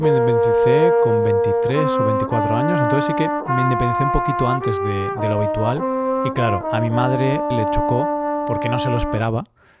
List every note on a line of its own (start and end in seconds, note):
0.01 1.73 A#3
1.73 2.29 C4
2.29 3.44 D4
3.47 4.60 F4
4.60 5.18 G4
5.18 5.75 D#4
5.77 6.35 C4
6.35 6.62 F4
6.62 6.90 D#4
6.90 9.20 D4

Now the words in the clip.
me independicé con 23 o 24 años, entonces sí que me independicé un poquito antes de, lo habitual. Y claro, a mi madre le chocó porque no se lo esperaba.